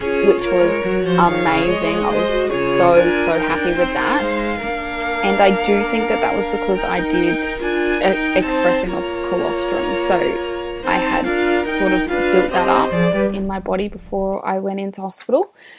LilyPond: <<
  \new Staff \with { instrumentName = "violin" } { \time 4/4 \tempo 4 = 144 cis''2. f''4 | dis''2 cis''4 gis''4 | g''2 f''2~ | f''1~ |
f''16 g''2 gis''4 g''8.~ | g''16 a''4 ais''2~ ais''8.~ | ais''2 a''4 f''4 | g''4 f''4 dis''4 d''4 | }
  \new Staff \with { instrumentName = "violin" } { \time 4/4 gis'4 ais'4. c''8 cis''4~ | cis''4 c''4 gis'4 ais'4~ | ais'4 c''2 ais'4~ | ais'1~ |
ais'1~ | ais'16 c''4 cis''2~ cis''8.~ | cis''2 c''4 ais'4~ | ais'4 b'4 c''4. b'8 | }
  \new Staff \with { instrumentName = "viola" } { \time 4/4 f'2 fis'4 gis'4~ | gis'4. fis'8 f'2 | dis'2. d'4~ | d'1~ |
d'16 dis'2 f'4 dis'8.~ | dis'4~ dis'16 f'2~ f'8.~ | f'2 dis'4 f'4 | dis'4 f'4 g'4 gis'8 g'8 | }
  \new Staff \with { instrumentName = "cello" } { \time 4/4 cis'4 ais8 gis8 fis8 f8 dis8 cis8 | gis2 cis4 d'4 | dis'8 d'8 c'8 ais8 gis4 ais4~ | ais1~ |
ais16 dis'2 d'4 dis'8.~ | dis'16 c'4 ais2~ ais8.~ | ais2 c'4 d'4 | dis'4 d'4 c'4 f8 g8 | }
>>